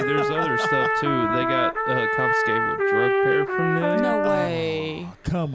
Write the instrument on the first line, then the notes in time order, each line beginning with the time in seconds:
trumpet
0.00 G#4
0.36 A4
1.05 E4
1.75 A4
2.78 G4
3.48 F#4
3.81 D4